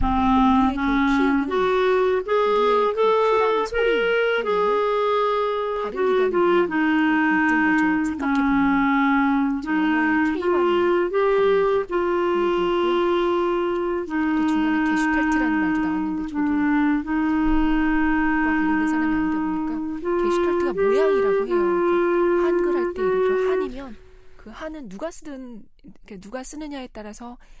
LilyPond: \new Staff \with { instrumentName = "clarinet" } { \time 4/4 \tempo 4 = 81 c'4 cis'4 fis'4 gis'4 | a'4 ais'4 gis'2 | fis'8 f'8 dis'2 cis'4~ | cis'4 dis'4 f'4 g'4 |
f'2. dis'4~ | dis'2 d'4 dis'4~ | dis'2. f'4 | g'4 f'2 fis'4 | }